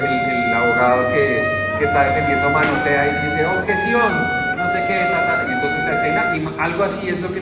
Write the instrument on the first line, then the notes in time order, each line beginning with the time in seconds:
trumpet
0.00 F5
0.89 D#5
1.82 F5
2.71 F#5
3.66 G#5
4.09 F#5
4.56 F5
5.46 F#5
5.90 F5